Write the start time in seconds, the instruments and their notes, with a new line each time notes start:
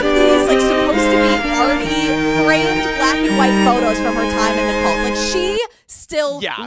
0.00 cello B3, viola D4, violin G4 D5
0.46 viola C4, cello C4, violin D#5
0.70 viola D#4
0.92 cello G#3, violin C5 F5
1.37 cello A#3, viola D4, violin A#4
1.83 cello D#3, viola D#4, violin G5
2.78 cello D#4
3.24 cello G3, violin A#5
3.71 cello G#3, violin C5 G#5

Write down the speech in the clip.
of these like supposed to be arty framed black and white photos from her time in the cult. Like she still Yeah.